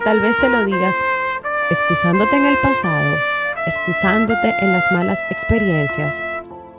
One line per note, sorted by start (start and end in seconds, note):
0.00 0.70 A#4
0.71 1.42 C5
1.43 2.13 D5
2.13 2.83 C5
2.83 3.54 D5
3.56 4.27 E5
4.28 5.00 F5
5.00 6.43 E5